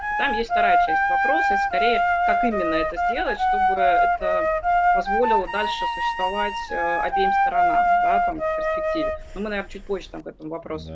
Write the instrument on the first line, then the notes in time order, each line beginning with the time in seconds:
flute
0.00 G#5
0.48 F5
0.86 G5
1.70 F5
2.50 D#5
2.95 F5
3.14 F#5
3.25 G#5
3.37 F#5
3.77 F5
4.19 D#5
4.62 F5
5.05 G5
5.21 A5
5.46 A#5
6.68 G#5
7.11 G5
7.50 F5
8.37 D#5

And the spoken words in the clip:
Там есть вторая часть вопроса, это скорее, как именно это сделать, чтобы это позволило дальше существовать э, обеим сторонам, да, там в перспективе. Но мы, наверное, чуть позже там к этому вопросу да.